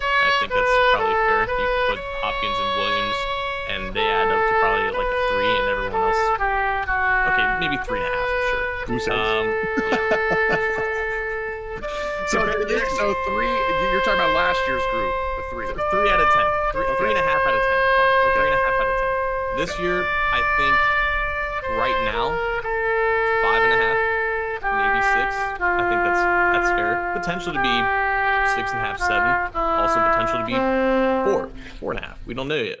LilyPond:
\new Staff \with { instrumentName = "oboe" } { \time 4/4 \tempo 4 = 61 cis''8 b'8 a'8 b'8 cis''2 | a'4 b'4 a'8 g'8 fis'4 | b'4 a'2. | d''4 c''2. |
d''4 c''2. | d''2 c''8 ais'8 a'4~ | a'4 g'4 f'2 | g'4. f'8 e'4 c'4 | }